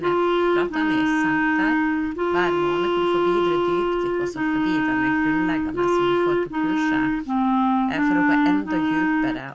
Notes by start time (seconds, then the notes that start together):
0.00 F4
0.69 D#4
2.15 F4
4.33 D#4
5.73 F4
6.49 D#4
7.25 C4
7.93 D4
8.63 D#4